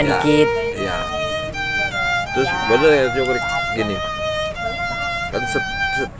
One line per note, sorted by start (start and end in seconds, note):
0.00 0.75 A#4
0.75 1.51 D#5
1.53 1.91 G5
1.91 2.25 F5
2.25 3.01 G5
3.03 3.77 F5
3.77 4.53 D#5
4.55 5.31 F5
5.33 6.08 G5